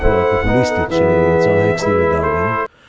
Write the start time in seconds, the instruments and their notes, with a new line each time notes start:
0.00 tuba A3, trombone E4, horn C5, trumpet F#5
0.43 tuba B3, trombone D#4, horn B4
0.67 horn A4
0.88 tuba E3, trombone B3, horn G#4, trumpet E5
1.77 tuba G#3, trombone E4, horn B4
2.19 tuba A3, horn A4, trumpet C5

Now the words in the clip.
הפופוליסטית שיצר הקסלי לדרווין.